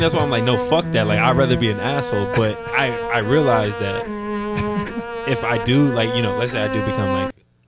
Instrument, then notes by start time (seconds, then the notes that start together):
cello
0.01 B3
0.81 E3
1.63 B3
2.44 A#3
3.22 B3
3.66 A#3
4.05 G#3
4.89 A#3
5.68 B3
6.50 C4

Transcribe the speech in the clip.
That's why I'm like, no, fuck that. Like, I'd rather be an asshole. But I I realize that if I do, like, you know, let's say I do become like